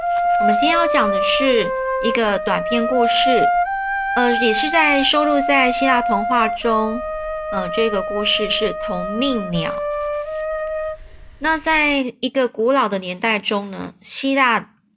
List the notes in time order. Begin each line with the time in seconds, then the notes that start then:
0.00 F5
0.72 D5
1.45 C5
2.21 D#5
2.92 F5
3.64 G5
5.13 F5
6.60 D#5
9.53 D5
10.23 D#5